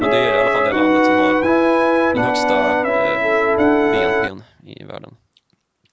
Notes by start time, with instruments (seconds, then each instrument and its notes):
0.00 tuba C#4, trombone G#4, horn C#5, trumpet E5
0.71 tuba D#4, trombone F#4, horn B4, trumpet F#5
1.42 tuba E4, trombone E4, trumpet G#5
2.13 tuba B3, trombone D4, trumpet F#5
2.83 tuba C#4, trombone E4, trumpet E5
3.21 horn A4
3.57 tuba D4, trumpet F#5
3.93 tuba C#4